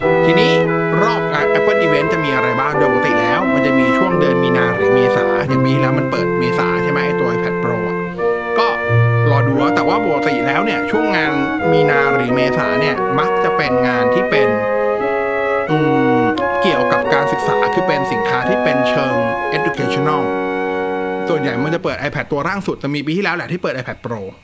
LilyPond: <<
  \new Staff \with { instrumentName = "trumpet" } { \time 4/4 \tempo 4 = 88 e''4 b'4 e''4 c''4 | d''4 e''4 d''2 | c''1 | d''2 f''2 |
fis''4 f''4 dis''4 cis''4 | dis''2 e''4 fis''4 | gis''4 ais''2 gis''4~ | gis''4 fis''2. | }
  \new Staff \with { instrumentName = "horn" } { \time 4/4 g'8 gis'4. b'4 a'4 | g'8 f'8 e'4 a'4 g'8 f'8 | e'4 a'2. | ais'1~ |
ais'4 gis'4 fis'8 gis'8 ais'4 | b'4 c''4 cis''4 ais'4 | cis''4. b'8 cis''8 ais'8 dis''4 | cis''8 gis'8 ais'2. | }
  \new Staff \with { instrumentName = "trombone" } { \time 4/4 b4 e'2. | d'4 c'2 b4 | c'4 f'2.~ | f'1 |
dis'8 cis'8 b8 cis'8 dis'8 e'8 fis'4~ | fis'4 gis'2 fis'4 | f'4 fis'2. | f'4 cis'2. | }
  \new Staff \with { instrumentName = "tuba" } { \time 4/4 e2 gis4 a4 | b4 c'4 f4 g4 | c4 f2. | ais4 ais,4 d'2 |
dis'4 gis8 ais8 b4 fis4 | b4 gis4 cis'4 dis'4 | cis'8 b8 ais8 gis8 fis4 b4 | cis'4 fis2. | }
>>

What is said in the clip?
ทีนี้ รอบงาน Apple Event จะมีอะไรบ้างโดยปกติแล้ว มันจะมีช่วงเดือนมีนาหรือเมษาอย่างปีที่แล้วมันเปิดเมษาใช่ไหมไอตัว iPad Pro อะ ก็รอดูเขาแต่ว่าปกติแล้วเนี่ยช่วงงานมีนาหรือเมษาเนี่ยมักจะเป็นงานที่เป็นเกี่ยวกับการศึกษาคือเป็นสินค้าที่เป็นเชิง educational ส่วนใหญ่มันจะเปิด iPad ตัวร่างสุดแต่มีปีที่แล้วแหละที่เปิด iPad Pro